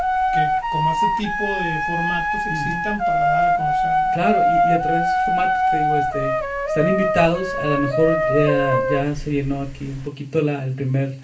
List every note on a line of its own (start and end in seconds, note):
0.00 0.59 F#5
0.61 1.20 A#5
1.23 2.99 G#5
2.99 3.57 F5
3.57 4.16 F#5
4.19 4.77 F5
4.77 6.11 F#5
6.11 6.41 D#5
6.41 6.66 C#5
6.66 7.26 D#5
7.33 7.91 C#5
7.91 8.46 D#5
8.46 9.05 C5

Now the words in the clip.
que como este tipo de formatos existan para dar a conocer. ¿no? Claro, y, y a través de esos formatos, te digo, este, están invitados. A lo mejor ya, ya se llenó aquí un poquito la, el primer